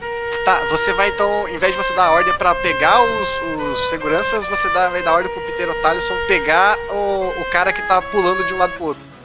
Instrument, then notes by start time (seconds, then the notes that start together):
oboe
0.01 A#4
1.60 C5
2.02 D5
2.39 C5
3.58 B4
3.99 C5
4.41 D5
4.81 C5
5.19 A#4
7.20 C5
7.60 G#4
7.99 C#5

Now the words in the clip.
Tá, você vai então, em vez de você dar a ordem pra pegar os, os seguranças, você dá, vai dar ordem pro Peter Talisson pegar o, o cara que tá pulando de um lado pro outro.